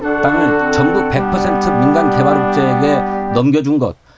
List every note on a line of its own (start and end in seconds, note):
0.00 1.14 D3
0.00 0.57 D4
0.00 1.16 F#4
0.00 1.13 A4
0.58 1.15 C4
1.13 3.40 G3
1.13 3.40 B3
1.13 3.40 D4
1.13 3.40 G4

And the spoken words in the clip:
땅을 전부 100% 민간 개발업자에게 넘겨준 것,